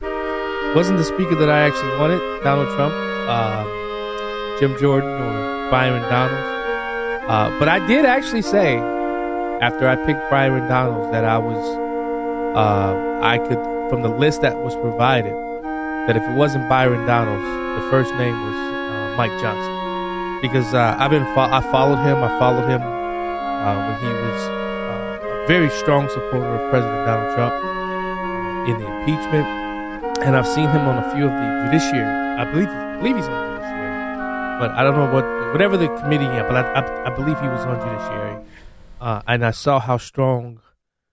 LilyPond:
<<
  \new Staff \with { instrumentName = "flute" } { \time 4/4 \tempo 4 = 50 dis''1 | f''4 g''4 gis''4 f''4 | g''4 f''2.~ | f''4 g''4 gis''2 |
ais''4 gis''4 fis''4 f''4 | dis''2 f''4 ais''4 | gis''4 fis''4 f''4 dis''4~ | dis''4 cis''4 c''2 | }
  \new Staff \with { instrumentName = "oboe" } { \time 4/4 ais'4 c''4 cis''4 c''4 | cis''2 c''4 ais'4~ | ais'1~ | ais'2 cis''2~ |
cis''4. c''8 ais'4 cis''4~ | cis''4 c''4 cis''2 | c''4 ais'4 gis'4. ais'8 | gis'8 fis'8 f'4 fis'4 f'8 dis'8 | }
  \new Staff \with { instrumentName = "clarinet" } { \time 4/4 g'4. gis'8 ais'4 gis'4~ | gis'4 ais'4 dis'4 f'4 | dis'4 d'2.~ | d'4 dis'4 f'2 |
fis'8 f'8 dis'4 cis'8 dis'8 f'8 cis'8 | ais'4 gis'2 fis'8 f'8 | dis'4 cis'2. | c'4 ais2 a4 | }
  \new Staff \with { instrumentName = "bassoon" } { \time 4/4 dis'8 d'8 c'4 g4 gis4 | cis'4 c'8 ais8 c'4 d'4 | dis'4 ais2.~ | ais4 dis'4 cis'8 c'8 cis'4 |
fis4 gis4 ais4 gis4 | g4 gis4 cis'4 fis4 | gis4 ais8 c'8 cis'4 gis4~ | gis4 ais4 dis4 f4 | }
>>